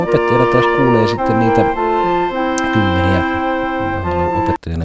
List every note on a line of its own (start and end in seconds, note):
0.00 1.16 A#3
0.00 1.18 F4
0.00 1.14 D5
0.00 1.17 A#5
1.16 1.44 C4
1.16 1.74 E4
1.16 4.56 C5
1.16 1.74 G5
1.44 1.73 A#3
1.74 2.02 A3
1.74 2.31 F4
1.74 2.32 A5
2.02 2.29 F3
2.29 4.00 C4
2.29 4.02 E4
2.29 4.03 G5
4.02 4.56 F3
4.02 4.29 F4
4.02 4.56 A5
4.29 4.56 E4